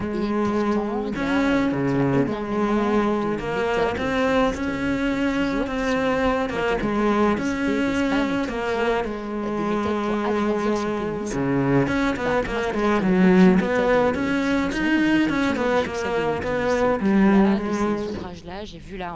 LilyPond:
\new Staff \with { instrumentName = "cello" } { \time 4/4 \tempo 4 = 106 gis2 cis'4 cis4 | gis2 ais4 c'4 | cis'2 c'4. ais8 | gis4 cis'2 ais4 |
gis1 | cis4 cis'8 b8 ais8 gis8 fis4 | b4 cis'4 dis'4 cis'8 b8 | ais4 b4 g4 gis4 | }